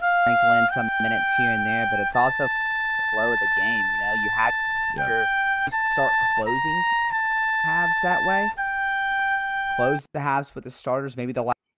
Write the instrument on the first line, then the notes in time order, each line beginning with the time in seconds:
clarinet
0.00 F5
0.70 G5
2.13 A5
4.96 G5
5.71 A5
6.45 A#5
7.11 A5
8.56 G5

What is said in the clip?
sprinkle in some minutes here and there, but it's also the flow of the game. You know, you have Yeah. your you start closing halves that way. Close the halves with the starters, maybe the la-